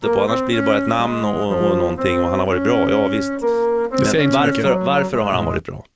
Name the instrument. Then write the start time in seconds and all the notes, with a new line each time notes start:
bassoon
0.02 A#3
0.26 C4
0.51 C#4
0.98 G#3
1.48 F3
1.96 C4
2.47 C#4
3.40 A#3
3.90 C4
4.16 C#4
4.63 F#3
5.12 G#3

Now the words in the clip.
det på. Annars blir det bara ett namn och, och, och någonting och han har varit bra. Ja visst. Det säger Men inte så varför, varför har han varit bra?